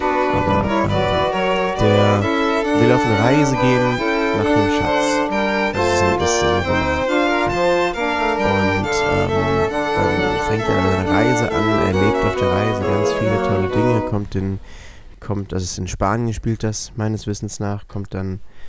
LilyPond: <<
  \new Staff \with { instrumentName = "violin" } { \time 4/4 \tempo 4 = 136 b'4. cis''8 d''4 cis''4 | d''4 e''4 fis''2 | g''2 fis''2 | g''4 a''4 g''2 |
f''4 a''4 f''4 g''4 | f''4 e''4 fis''2 | e''4 fis''4 e''4 fis''8 e''8 | dis''4 cis''2 b'4 | }
  \new Staff \with { instrumentName = "violin" } { \time 4/4 fis'4 b'8 ais'8 b'4 ais'4 | b'4 a'2. | b'4 a'2 c''4 | ais'4 c''4 d''4 c''4~ |
c''8 ais'8 c''4 ais'2 | a'1~ | a'2~ a'8 g'8 fis'4~ | fis'4 gis'4 fis'2 | }
  \new Staff \with { instrumentName = "saxophone" } { \time 4/4 d'4. e'8 fis'2~ | fis'4 e'4 d'2~ | d'4 e'4 d'2~ | d'4 f'2 dis'4 |
f'2 d'2~ | d'4 cis'4 d'2 | cis'4 d'4 e'4 cis'4 | b4. ais16 gis16 ais4 dis'4 | }
  \new Staff \with { instrumentName = "bassoon" } { \time 4/4 b4 g4 fis8 e8 fis4 | b4 cis'4 d'4 cis'4 | b4 cis'4 d'4 d4 | g4 a4 ais4 c'4 |
d'4 f4 ais8 a8 g4 | d4 a4 d8 e8 fis8 d8 | a4 d'4 a4 ais4 | b4 e4 fis4 b,4 | }
>>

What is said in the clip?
Aber ähm, der will auf eine Reise gehen nach einem Schatz. Also es ist ein, es ist ein Roman. Ja. Und ähm, dann fängt er seine Reise an, er lebt auf der Reise ganz viele tolle Dinge, kommt in, kommt, ist in Spanien spielt das meines Wissens nach, kommt dann